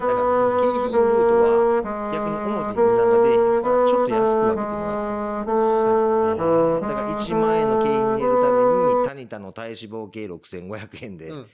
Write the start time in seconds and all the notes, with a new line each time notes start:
0.00 B3
0.92 A#3
1.83 G#3
2.75 A#3
3.62 B3
4.09 A3
4.55 G#3
5.45 A3
6.37 E3
6.80 G#3
7.29 A3
8.19 B3